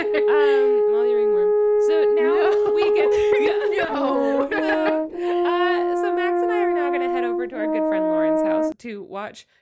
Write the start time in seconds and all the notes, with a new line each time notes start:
0.00 G#4
3.89 C#4
4.48 D#4
5.12 F4
7.52 D#4